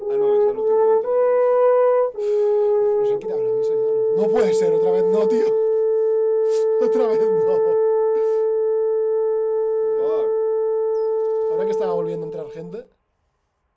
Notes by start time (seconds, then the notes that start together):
0.00 G#4
0.54 A4
1.04 B4
2.14 G#4
3.22 A4